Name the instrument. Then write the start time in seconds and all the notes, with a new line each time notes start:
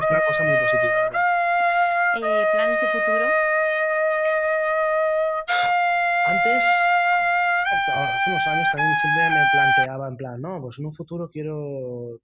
trumpet
0.00 D#5
1.13 F5
2.21 D#5
5.47 F5
7.65 G5
8.77 G#5
9.30 G5